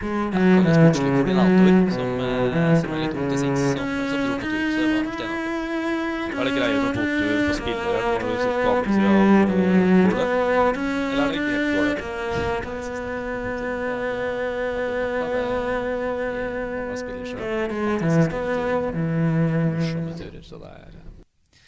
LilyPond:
\new Staff \with { instrumentName = "cello" } { \time 4/4 \tempo 4 = 95 gis8 fis8 e8 cis8 fis4 b,4 | e8 dis8 cis4 cis'4 dis'4 | e'2 cis'4 d'4 | ais4 b4 g4 fis4 |
b4 cis'4 d'4 ais4 | b1~ | b2.~ b8 a8 | gis8 e8 b4 e2 | }